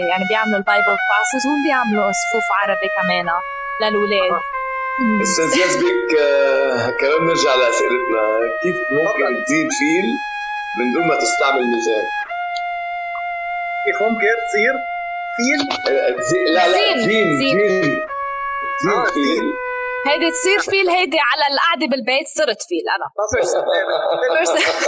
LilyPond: \new Staff \with { instrumentName = "trumpet" } { \time 4/4 \tempo 4 = 93 fis''4 f''8 fis''8 gis''4 f''4 | dis''4 cis''2 c''4~ | c''4 ais'2 c''4~ | c''4 dis''2 gis''4~ |
gis''4 f''4 gis''4 f''4~ | f''1 | fis''4 dis''4 e''4 dis''4 | cis''2 b'2 | }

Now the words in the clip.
يعني بيعملوا ال Bible classes وبيعملوا صفوف عربي كمان للاولاد أستاذ يزبك آه كمان نرجع لأسئلتنا. كيف ممكن تزين فيل من دون ما تستعمل ميزان؟ كيف ممكن تصير فيل؟ آه، لا لا زين زين. زين, آه فيل. هيدي تصير فيل هيدي على القعدة بالبيت صرت فيل أنا.